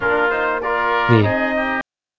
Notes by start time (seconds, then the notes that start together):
0.00 A#3 D4 F4 A#4
0.30 D#4 C5
0.61 F4 A#4 D5
1.21 C4 D#4 G#4 D#5
1.56 G4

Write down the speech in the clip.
Nee.